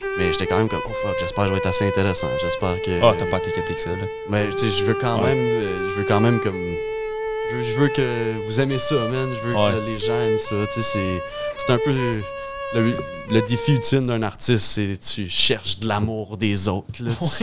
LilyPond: \new Staff \with { instrumentName = "violin" } { \time 4/4 \tempo 4 = 138 g'4 a'8 b'8 c''4 b'4~ | b'4 c''4 a'2~ | a'2 g'2 | a'4 g'2 a'4~ |
a'1 | d''4 cis''2 a'4 | cis''2 d''8 cis''8 a'8 b'8 | cis''2~ cis''8 b'8 ais'4 | }